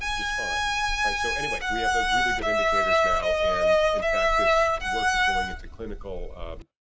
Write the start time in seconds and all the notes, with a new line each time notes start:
0.00 G#5
1.61 F#5
2.42 E5
3.22 D#5
4.01 E5
4.80 F#5